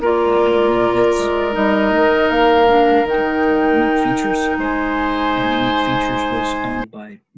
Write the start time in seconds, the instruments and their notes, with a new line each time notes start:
0.00 bassoon A#3, clarinet F4, oboe A#4, flute D5
1.18 bassoon G#3
1.52 bassoon G3, clarinet D#4, flute D#5
1.93 bassoon D#3
2.29 bassoon A#3, flute F5
2.67 clarinet D4
3.04 bassoon D#3, clarinet D#4, flute G5
4.58 bassoon G#3, oboe C5, flute G#5